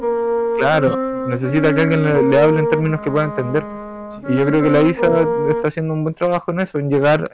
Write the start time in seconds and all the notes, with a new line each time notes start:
0.00 A#3
0.69 C4
1.42 C#4
2.13 A#3
2.82 G#3
4.21 C#4
4.59 C4
4.96 A#3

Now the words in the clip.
Claro, necesita que alguien le, le hable en términos que pueda entender. Sí. Y yo creo que la ISA está haciendo un buen trabajo en eso, en llegar